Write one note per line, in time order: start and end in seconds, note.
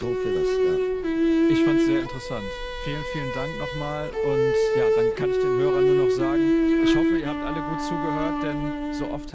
0.00 1.03 F#4
1.03 2.05 E4
2.05 4.12 B4
4.12 5.16 A4
5.17 6.18 F#4
6.18 7.22 E4
7.24 9.30 D4